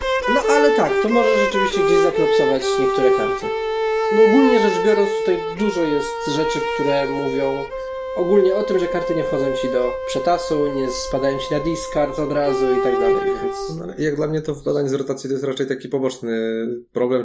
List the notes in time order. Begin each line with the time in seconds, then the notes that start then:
0.01 C5
0.21 B4
0.42 A4
0.86 G4
1.09 C5
1.51 B4
1.71 G4
2.13 A4
2.61 G4
3.41 A4
5.57 A#4
7.69 C5
12.44 G4